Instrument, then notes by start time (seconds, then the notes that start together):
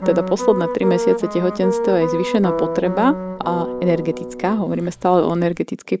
bassoon
0.00 F#3
0.36 B3
0.81 A#3
1.20 G#3
1.60 A#3
1.98 B3
2.42 E3
2.83 F#3
3.40 B2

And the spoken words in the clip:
teda posledné tri mesiace tehotenstva je zvyšená potreba a energetická, hovoríme stále o energetickej